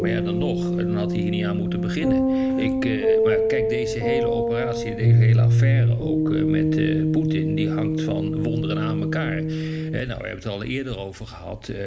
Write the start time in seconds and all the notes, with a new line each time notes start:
0.00 F3
2.01 C4
3.00 A3
4.00 A#3
5.00 A#2
6.00 D#3